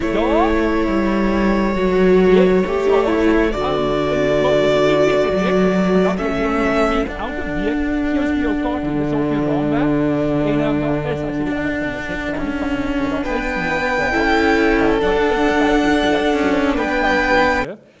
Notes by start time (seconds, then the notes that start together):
0.00 A3 E4 A4 C#5
0.87 G3
1.74 F#3 F#4
2.65 A3 G4
3.06 E4
3.51 D3 F#4 D5
5.30 F#3
6.17 A3 C#4 E5
7.05 D4 F#5
8.82 D3
11.46 D4
12.37 C#4
13.22 B3 B4 G5
14.11 C#4 E4 A4
14.99 D4 F#5
16.33 C#4
16.75 B3 B4 G5